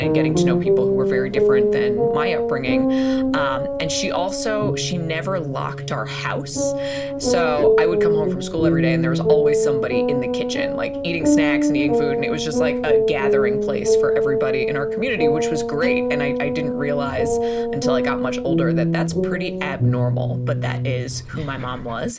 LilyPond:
\new Staff \with { instrumentName = "tuba" } { \time 4/4 \tempo 4 = 91 dis8 f8 g4 gis4 ais4 | c'4 cis'2 cis4~ | cis2 cis'4 b8 a8 | gis8 fis8 e4 a4 b4 |
cis'4 d'4 ais4 b8 a8 | gis4 a2 ais4 | b2 ais4 b4 | e4 fis4 b,2 | }